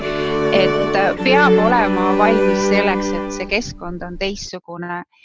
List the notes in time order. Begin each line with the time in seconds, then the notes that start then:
0.00 D3 A3 F#4 D5
1.16 F#3 D4 A4
1.74 G3 G4 B4